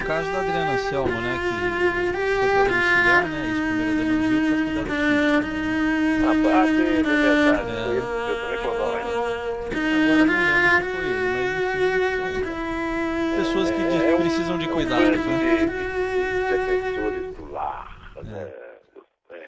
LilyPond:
\new Staff \with { instrumentName = "cello" } { \time 4/4 \tempo 4 = 111 g'2 f'2 | g'4 f'4 dis'2~ | dis'4 d'4 dis'2~ | dis'4 d'4 ais2~ |
ais2 dis'4 f'4 | fis'2. e'4~ | e'2.~ e'8 dis'8 | e'4 fis'2. | }